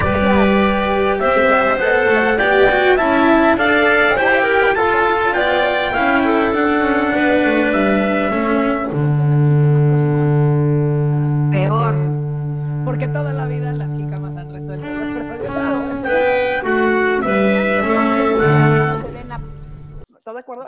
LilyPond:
<<
  \new Staff \with { instrumentName = "trumpet" } { \time 4/4 \tempo 4 = 101 d''2 e''4 fis''4 | g''4 a''4 f''4 g''4 | a''4 g''2 fis''4~ | fis''4 e''2 fis''4~ |
fis''1~ | fis''1~ | fis''2. g''4 | fis''4 e''2 fis''4 | }
  \new Staff \with { instrumentName = "clarinet" } { \time 4/4 b'2 c''2 | d''4 e''4 d''4 c''8 ais'8 | a'4 d''4 f''8 a'4. | b'2 a'2~ |
a'1~ | a'1~ | a'2. b'4 | fis'4 b'4 a'2 | }
  \new Staff \with { instrumentName = "cello" } { \time 4/4 g'2. a'4 | g'8 fis'8 e'4 a'4 g'4 | f'2 e'4 d'4~ | d'2 cis'4 d'4~ |
d'1~ | d'1~ | d'1~ | d'2 cis'4 a4 | }
  \new Staff \with { instrumentName = "double bass" } { \time 4/4 g2 c'4 b8 a8 | b4 cis'4 d'4 e'4 | f'4 b4 cis'4 d'8 cis'8 | b8 a8 g4 a4 d4~ |
d1~ | d1~ | d4 d'4 cis'4 b4 | a4 g4 a4 d4 | }
>>